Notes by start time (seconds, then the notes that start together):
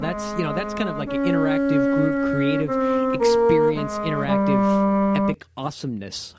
0.00 G#3
1.05 C#4
2.66 C4
3.19 A#3
3.75 G#3
4.26 G3